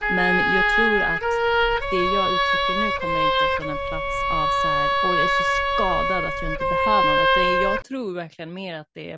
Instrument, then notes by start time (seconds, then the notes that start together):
oboe
0.01 G#4
1.21 A#4
1.80 C#5
3.00 C5
3.61 C#5
6.59 C5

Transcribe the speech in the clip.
Men jag tror att det jag uttrycker nu kommer inte från en plats av så här, åh jag är så skadad att jag inte behöver någon, utan jag tror verkligen mer att det är